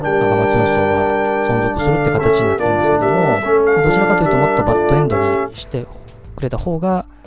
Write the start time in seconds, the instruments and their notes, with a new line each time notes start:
0.00 tuba G3, trombone D4, horn A#4, trumpet G5
1.75 tuba D3, horn A4, trumpet F5
2.19 tuba A3, trombone C#4, trumpet E5
2.40 horn G4
2.57 tuba A#3, trombone D4, horn F4, trumpet D5
2.82 tuba A3
3.00 tuba G3, horn A#4, trumpet E5
3.40 tuba A3, trombone C#4, horn A4
3.65 trumpet F5
3.85 tuba F3, trombone D4
4.24 tuba G3, horn A#4, trumpet E5
4.66 tuba A3, horn F4, trumpet D5
5.09 trombone C#4, horn G4, trumpet E5